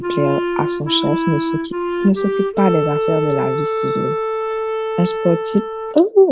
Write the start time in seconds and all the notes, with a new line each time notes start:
0.00 F4
0.83 E4
1.68 F4
2.13 G4
2.53 A4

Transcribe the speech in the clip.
plaire à son chef ne s'occupe pas des affaires de la vie civile. Un sportif, oh,